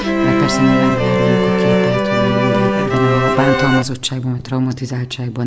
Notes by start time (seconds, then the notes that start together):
0.00 G3 E4 C5 E5
0.49 C4
0.97 F#3 A4 D5
1.91 G3 G4 B4
2.88 C4 C5 E5
3.38 F#5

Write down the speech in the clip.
bár persze nyilván hogy árnyaljuk a képet, hogy nem mindegy ebben a bántalmazottságban, vagy traumatizáltságban,